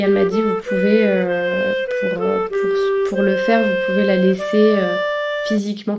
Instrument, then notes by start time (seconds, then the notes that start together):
clarinet
0.00 G4
0.30 A4
0.65 B4
1.26 C5
1.87 B4
2.18 A4
2.50 G4
3.11 C5
4.38 D5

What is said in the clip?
elle m'a dit vous pouvez pour pour pour le faire, vous pouvez la laisser physiquement